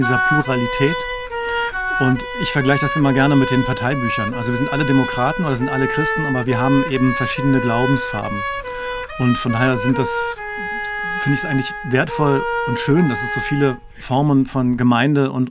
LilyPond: \new Staff \with { instrumentName = "oboe" } { \time 4/4 \tempo 4 = 139 fis'4 b'2 ais'4 | fis'4 b'4 cis''4 b'4~ | b'4 cis''4 b'2~ | b'4 a'2 b'4 |
cis''4 b'2 cis''4 | b'4 dis''4 cis''8 b'8 ais'4 | gis'1 | ais'2 gis'2 | }